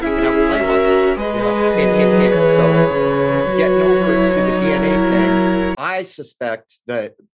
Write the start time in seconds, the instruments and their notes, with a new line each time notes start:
0.00 cello C#4, viola E4, violin G#4 E5
0.58 viola F#4, violin A#4
1.16 cello G#3, viola G#4, violin B4 D#5
1.73 cello F#3
2.30 cello E3, violin C#5
2.89 cello C#3
3.45 cello F#3, viola F#4
4.05 viola E4
4.35 viola D#4
4.61 viola E4, violin A#4